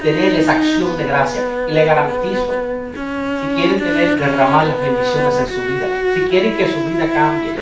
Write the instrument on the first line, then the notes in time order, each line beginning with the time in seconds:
cello
0.00 D#4
0.82 B3
2.95 C#4
3.78 D4
4.18 C#4
4.63 B3
5.49 F#4
6.30 E4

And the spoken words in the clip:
tener esa acción de gracia. Y le garantizo, si quieren tener, derramar las bendiciones en su vida, si quieren que su vida cambie,